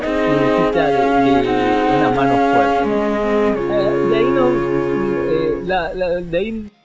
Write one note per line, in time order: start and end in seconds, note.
0.00 0.73 C4
0.00 0.71 D#4
0.00 5.68 G#4
0.00 0.71 D#5
0.72 1.42 C#4
0.72 1.44 C#4
0.72 1.43 F5
1.42 2.14 C4
1.42 2.12 D#4
1.42 2.15 F#5
2.12 3.17 C#4
2.12 2.84 C#4
2.12 2.85 F5
2.84 3.54 G#3
2.84 3.55 D#5
3.21 3.56 C4
3.55 5.67 C#3
3.55 5.69 F4
3.55 5.66 C#5